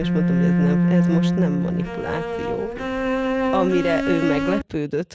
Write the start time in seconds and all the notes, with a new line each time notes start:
0.00 F3
1.84 A#3
2.79 C4
3.70 C#4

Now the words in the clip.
és mondtam, hogy ez, nem, ez most nem manipuláció. Amire ő meglepődött,